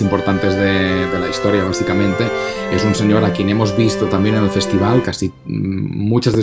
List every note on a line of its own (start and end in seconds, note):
0.00 0.85 B3
0.00 1.69 G4
0.00 0.86 D5
0.00 0.85 G5
0.85 1.24 C4
0.85 4.24 C5
0.85 1.70 E5
1.24 1.67 B3
1.69 2.55 A3
1.69 2.09 F4
1.69 2.54 F5
2.09 2.51 G4
2.52 2.95 G3
2.52 3.36 A4
2.52 2.96 E5
2.95 3.37 F3
2.95 5.07 D5
3.37 5.07 G3
3.37 4.64 G4
4.24 5.07 B4
4.64 5.06 F4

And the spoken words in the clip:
importantes de, la historia, básicamente. Es un señor a quien hemos visto también en el festival, casi mm, muchas de